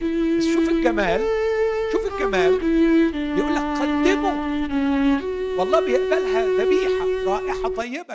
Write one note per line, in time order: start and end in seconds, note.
0.01 1.04 E4
1.04 2.09 A4
2.09 2.32 G4
2.32 2.58 F#4
2.61 3.13 E4
3.13 4.69 D4
4.69 5.20 C#4
5.20 7.80 F#4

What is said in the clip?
بس شوف الجمال شوف الجمال. بيقول لك قدموا. والله بيقبلها ذبيحة رائحة طيبة